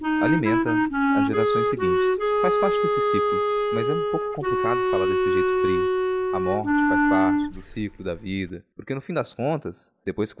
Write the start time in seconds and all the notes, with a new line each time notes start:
0.00 D#4
0.42 E4
0.64 D#4
0.89 C#4
1.30 G#4
1.77 F#4
2.17 G#4
4.40 F#4
6.62 D4